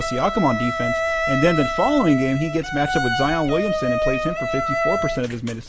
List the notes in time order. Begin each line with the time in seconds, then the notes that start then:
0.00 E5
2.62 F#5
3.48 D#5
4.35 E5